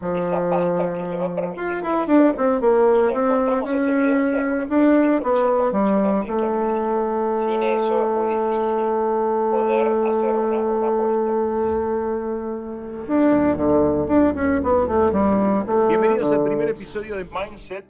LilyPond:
\new Staff \with { instrumentName = "bassoon" } { \time 4/4 \tempo 4 = 115 f2. f'8 e'8 | d'8 c'8 ais4 c'4 cis'4~ | cis'4 d'4 b4 g4 | a1~ |
a1~ | a1~ | a4 d'4 d4 d'8 cis'8 | b8 a8 g4 a4 d4 | }